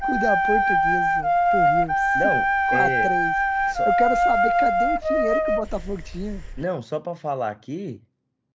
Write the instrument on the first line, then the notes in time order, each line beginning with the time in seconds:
flute
0.00 G5
1.22 F5
1.87 G5
3.74 F5
5.01 D#5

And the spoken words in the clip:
da Portuguesa do Rio. Não, é, 4x3. só, Eu quero saber cadê o dinheiro que o Botafogo tinha. não, só pra falar aqui,